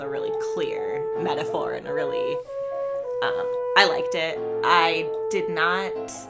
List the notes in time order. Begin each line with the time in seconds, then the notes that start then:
0.00 A4
1.83 B4
2.45 C#5
3.03 B4
4.28 A4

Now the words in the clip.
a really clear metaphor and a really um, I liked it. I did not